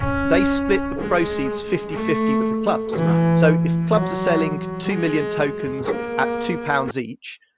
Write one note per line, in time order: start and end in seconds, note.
0.00 0.98 C#4
1.01 1.95 G#3
1.95 2.94 A3
2.96 3.94 E3
3.94 4.89 F#3
4.89 5.87 G#3
5.91 6.89 A#3